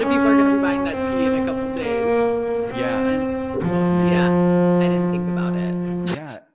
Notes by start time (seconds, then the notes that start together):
0.00 C#4
0.91 C4
1.82 A#3
2.71 C4
3.62 F3